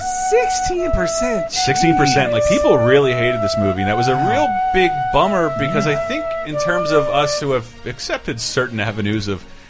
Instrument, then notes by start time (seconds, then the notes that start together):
flute
0.00 F#5
0.75 E5
1.53 F#5
2.24 D5
3.00 E5
3.74 F#5
5.18 E5
6.52 D5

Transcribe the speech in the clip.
Sixteen percent. 16%. Like, people really hated this movie, and that was a real big bummer because I think, in terms of us who have accepted certain avenues of